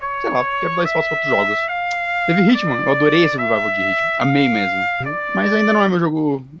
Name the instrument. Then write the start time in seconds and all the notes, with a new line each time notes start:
trumpet
0.00 C#5
0.84 E5
1.68 F5
2.54 D5
3.38 E5
4.20 F5
5.04 D5